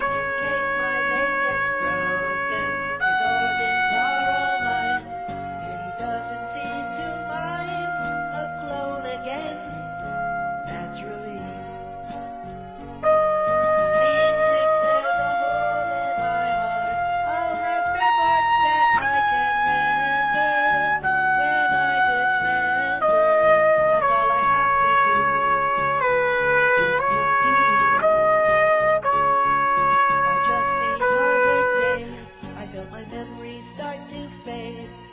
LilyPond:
\new Staff \with { instrumentName = "trumpet" } { \time 4/4 \tempo 4 = 60 cis''2. fis''4~ | fis''4 f''2.~ | f''1~ | f''4 dis''2 f''4~ |
f''2 ais''4 gis''4~ | gis''4 fis''2 dis''4 | cis''2 b'4 cis''4 | dis''4 cis''2 b'4 | }